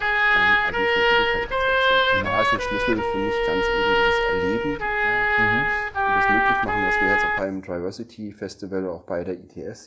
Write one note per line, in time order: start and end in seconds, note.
0.00 0.72 G#4
0.72 1.46 A#4
1.50 2.24 C5
2.24 2.58 C#5
2.58 2.95 B4
2.97 4.79 A#4
4.79 5.91 G#4
5.94 6.66 G4
6.66 7.40 G#4